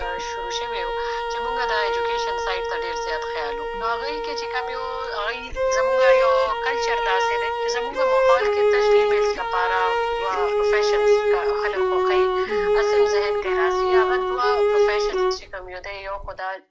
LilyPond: \new Staff \with { instrumentName = "violin" } { \time 4/4 \tempo 4 = 125 ais'1~ | ais'1~ | ais'2.~ ais'8 c''8~ | c''4. ais'2~ ais'8~ |
ais'8 c''4 gis'2 ais'8~ | ais'4. gis'2~ gis'8~ | gis'8 fis'4. gis'2 | fis'2 gis'4. fis'8 | }